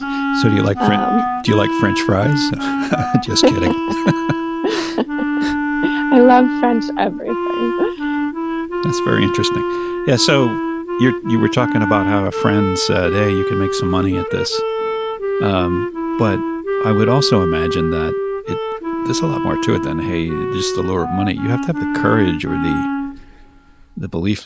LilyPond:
\new Staff \with { instrumentName = "clarinet" } { \time 4/4 \tempo 4 = 83 cis'4 b4 e'4 d'8 cis'8 | b8 e'2~ e'8 d'4~ | d'2 f'4 d'8 e'8 | f'2 e'4 f'8 e'8 |
d'4 a'4 g'4. a'16 ais'16 | a'4 g'8 f'8 e'4 g'4~ | g'4. a'8 e'2 | fis'4 b8 cis'8 d'4 cis'4 | }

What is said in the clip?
So do you like French? Um, do you like French fries? Just kidding. I love French everything. That's very interesting. Yeah. So you you were talking about how a friend said, "Hey, you can make some money at this," um, but I would also imagine that it there's a lot more to it than hey, just the lure of money. You have to have the courage or the the belief